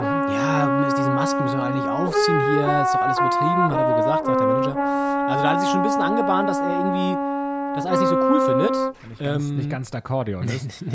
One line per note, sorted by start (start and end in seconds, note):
0.00 2.11 C#4
2.11 2.64 G#4
2.65 3.17 F#4
3.17 3.69 F4
3.72 4.23 D#4
4.23 4.72 C4
4.72 7.88 C#4
7.88 8.93 C4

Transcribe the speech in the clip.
Ja, diese Masken müssen wir alle nicht aufziehen hier, ist doch alles übertrieben, hat er wohl gesagt, sagt der Manager. Also da hat er sich schon ein bisschen angebahnt, dass er irgendwie das alles nicht so cool findet. Nicht ganz, Ähm, nicht ganz D'Akkordeon ist.